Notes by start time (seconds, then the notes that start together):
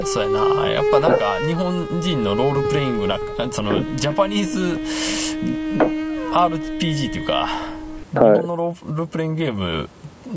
0.01 G4
0.77 G#4
1.04 A#4
1.54 G#4
3.63 D#4